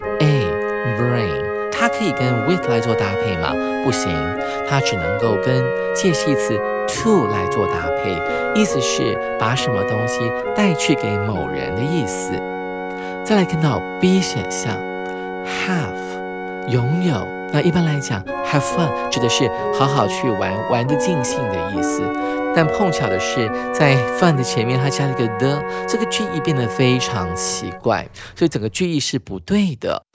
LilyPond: <<
  \new Staff \with { instrumentName = "trumpet" } { \time 4/4 \tempo 4 = 69 dis''2 f''4 fis''4 | gis''8 fis''8 f''4 dis''2 | cis''4 f''4 cis''4 dis''4 | f''4 fis''2.~ |
fis''1~ | fis''4 gis''4 ais''2 | gis''4 fis''4 e''4 d''4 | cis''1 | }
  \new Staff \with { instrumentName = "horn" } { \time 4/4 c''2 cis''2 | dis''4. cis''4. c''4 | gis'4 cis''2 b'4~ | b'4 ais'2.~ |
ais'1~ | ais'4 cis''2. | b'4 a'8 b'8 cis''4 b'4 | ais'1 | }
  \new Staff \with { instrumentName = "trombone" } { \time 4/4 gis'2. ais'4 | gis'4. ais'16 b'16 ais'4 gis'8 fis'8 | f'4 gis'4 g'8 fis'4. | gis'4 cis'2.~ |
cis'1~ | cis'4 f'4 fis'4. e'8 | d'8 e'8 fis'2.~ | fis'1 | }
  \new Staff \with { instrumentName = "tuba" } { \time 4/4 gis2 cis'8 c'8 ais4 | c'4 cis'4 fis4 gis4 | cis4 cis'8 b8 ais4 b4 | gis4 fis2.~ |
fis1~ | fis4 cis'8 b8 ais8 gis8 fis4 | b8 cis'8 d'4 ais4 b4 | fis1 | }
>>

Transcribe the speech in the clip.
A bring，它可以跟 with 来做搭配吗？不行，它只能够跟介系词 to 来做搭配，意思是把什么东西带去给某人的意思。再来看到 B 选项，have 拥有。那一般来讲，have fun 指的是好好去玩，玩的尽兴的意思。但碰巧的是，在 fun 的前面，它加了一个 the，这个句意变得非常奇怪，所以整个句意是不对的。